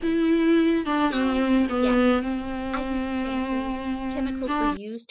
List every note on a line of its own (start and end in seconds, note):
0.02 0.85 E4
0.85 1.11 D4
1.11 1.67 C4
1.69 2.22 B3
2.22 4.47 C4
4.47 4.75 D4